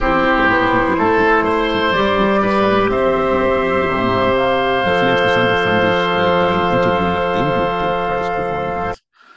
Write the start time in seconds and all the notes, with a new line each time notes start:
0.00 C4 E4 G4 C5
0.48 B3
0.97 A3 A4
1.44 C5
1.91 G3 G4 D5
2.42 B4
2.88 C4 C5 E5
3.88 C3
4.36 F5
4.84 F3 A4